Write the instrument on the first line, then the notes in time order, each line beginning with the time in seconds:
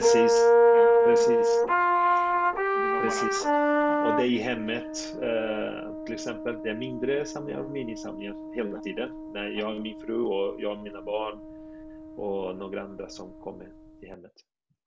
trombone
0.00 A#3
1.68 F4
2.56 G4
3.42 D4
4.26 D#4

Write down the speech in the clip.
Precis. Ja. Precis. Och det Precis. Ja. Och det är i hemmet, eh, till exempel, det är mindre samlingar och minisamlingar hela tiden. När jag och min fru och jag och mina barn och några andra som kommer till hemmet.